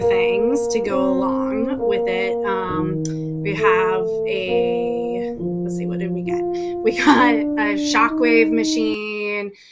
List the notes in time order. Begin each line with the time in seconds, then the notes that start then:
0.00 A#3
0.88 C4
1.79 A#3
2.69 D#3
3.57 A3
4.47 A#3
5.39 F3
6.25 F4
7.16 D4
8.06 D#4